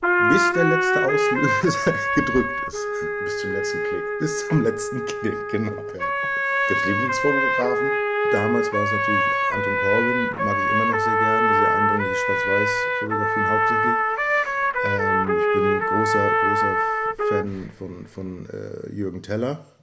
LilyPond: \new Staff \with { instrumentName = "trumpet" } { \time 4/4 \tempo 4 = 110 f'4 fis'4 gis'8 c''8 cis''4~ | cis''4 gis'2.~ | gis'2. cis''4~ | cis''4 c''4 gis'2 |
cis''4. b'4. cis''4 | a'2 b'2 | a'2 d''8 cis''8 b'8 a'8 | gis'4 a'2~ a'8 gis'8 | }